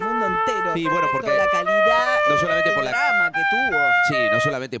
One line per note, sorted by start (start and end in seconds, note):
0.00 0.81 A4
0.84 1.25 C5
1.26 1.65 D5
1.65 2.05 D#5
2.05 2.45 D5
2.45 2.87 D#5
2.91 3.32 F5
3.33 3.71 G5
3.71 4.11 F5
4.11 4.53 D#5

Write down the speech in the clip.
mundo entero. Sí, bueno, porque la calidad, no eh, solamente el por la- drama que tuvo. Sí, no solamente